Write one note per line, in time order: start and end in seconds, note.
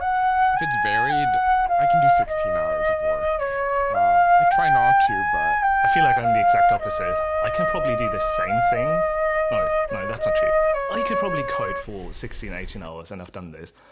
0.00 0.56 F#5
0.56 1.10 G#5
1.10 1.67 F#5
1.68 2.25 F5
2.26 3.39 D#5
3.39 3.94 C#5
3.94 4.50 F5
4.50 5.06 G5
5.06 5.63 G#5
5.63 6.19 G5
6.22 6.78 F5
6.78 8.47 D#5
8.47 8.74 F5
8.74 9.87 D#5
9.87 10.16 C#5
10.18 10.73 D#5
10.73 11.87 C#5